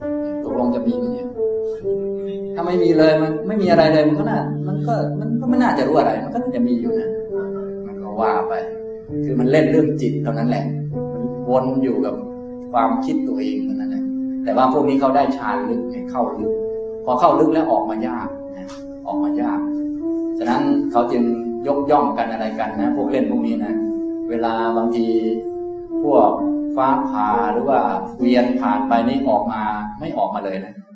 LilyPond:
\new Staff \with { instrumentName = "tuba" } { \time 4/4 \tempo 4 = 66 d'8 cis'8 b8 a8 g4 a4 | d2 d'8 cis'8 b8 a8 | g4 a4 d2 | b2 c'2~ |
c'4 b4 a4 e'4 | cis'4 d'4 e'4 f'4 | cis'4 d'4 e'4 f'4~ | f'8 e'8 d'8 c'8 ais4 c'4 | }